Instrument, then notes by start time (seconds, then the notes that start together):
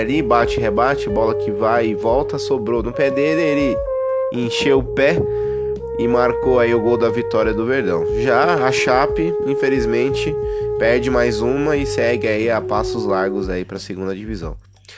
horn
0.00 G#4
2.90 C#5
3.85 C5
4.34 A#4
4.83 G#4
5.79 A#4
7.72 G#4
12.56 F#4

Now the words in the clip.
ali, bate rebate, bola que vai e volta, sobrou no pé dele, ele encheu o pé e marcou aí o gol da vitória do Verdão. Já a Chape, infelizmente, perde mais uma e segue aí a passos largos aí para a segunda divisão.